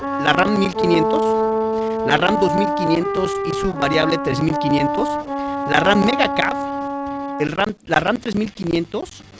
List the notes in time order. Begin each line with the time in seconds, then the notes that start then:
0.00 C#4
0.73 A3
2.25 D4
3.00 G4
3.73 C#4
4.51 D4
5.25 C#4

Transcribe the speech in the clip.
la RAM 1500, la RAM 2500 y su variable 3500, la RAM MegaCAF, el RAM, la RAM 3500